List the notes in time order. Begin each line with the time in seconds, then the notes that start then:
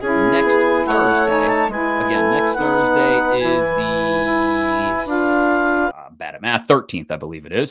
0.00 C#4 E4 G#4 G#5
0.42 B3
0.85 A3 C#5 F#5
1.26 D#4 G#5
1.48 A5
1.68 G#3 E4 B4 G#5
2.12 A3
2.53 B3 D#4 F#5
3.38 E3 E4 G#5
4.24 E4
5.06 D4 F4 F5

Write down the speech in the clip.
Next Thursday, again, next Thursday is the uh, bad at math, 13th, I believe it is.